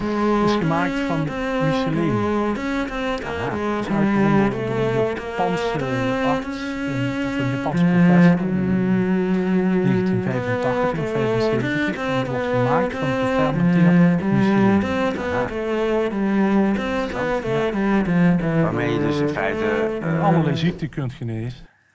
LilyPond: \new Staff \with { instrumentName = "cello" } { \time 4/4 \tempo 4 = 93 gis4 cis'4 c'4 gis4 | cis'8 c'8 ais8 gis8 g4 a4 | ais4 c'4 cis'2 | f4 fis2. |
b4 a4 d'8 c'8 b4 | c'4 f4 g4 c'8 b8 | a4 g4 c'8 b8 a8 g8 | f8 e8 d4 a4 e4 | }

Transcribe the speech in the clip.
is gemaakt van myceleen. Aha. Dat is uitgevonden door, door een Japanse arts, in, of een Japanse professor in 1985 of 75. En dat wordt gemaakt van gefermenteerd myceleen. Aha. Interessant. Ja. Waarmee je dus in feite... eh, Allerlei ziekten kunt genezen.